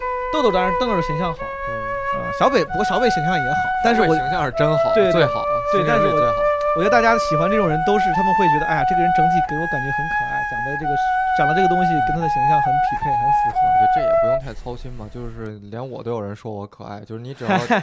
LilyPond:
\new Staff \with { instrumentName = "flute" } { \time 4/4 \tempo 4 = 133 b'2. cis''4~ | cis''2 fis''2~ | fis''2 e''4. d''8~ | d''1~ |
d''4 fis''4 a''4 gis''8 fis''8~ | fis''4 gis''2. | fis''2. gis''4 | fis''8 gis''16 a''16 gis''4 fis''4 e''4 | }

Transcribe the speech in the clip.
豆豆当然豆豆的形象好嗯，啊、小北不过小北形象也好，但是我形象是真好，对对最好，对但是我最好，我觉得大家喜欢这种人都是他们会觉得哎呀这个人整体给我感觉很可爱，讲的这个讲的这个东西跟他的形象很匹配，很符合我觉。得这也不用太操心嘛，就是连我都有人说我可爱，就是你只 要